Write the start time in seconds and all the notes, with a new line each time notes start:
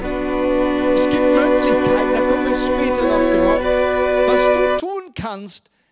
0.00 B3 D4 F#4 B4
3.00 E4 C#5
3.60 F#4 B4 D5